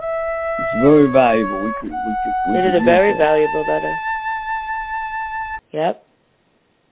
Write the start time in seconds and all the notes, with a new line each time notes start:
0.00 E5
0.88 C#5
1.90 F#5
2.77 A5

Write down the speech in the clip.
It's very valuable. We could, we could, we It could is a very that. valuable letter. Yep.